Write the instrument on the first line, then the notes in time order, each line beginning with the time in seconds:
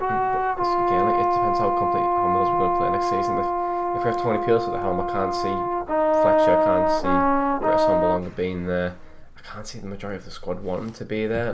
trombone
0.00 F#4
0.57 F4
5.88 D#4
7.02 C#4
7.62 D#4